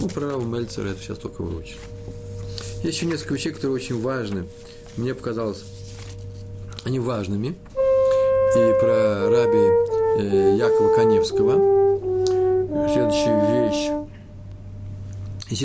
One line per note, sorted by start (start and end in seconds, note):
0.00 7.75 A#4
7.75 9.16 C5
9.19 9.88 A#4
9.88 10.23 A4
10.28 10.59 G4
10.59 11.29 A4
11.30 12.00 G4
12.01 12.68 F#4
12.68 14.10 D4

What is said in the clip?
мы про Рава Мельцера это сейчас только выучили. Есть еще несколько вещей, которые очень важны. Мне показалось, они важными. И про раби э, Якова Коневского. Следующая вещь. Есть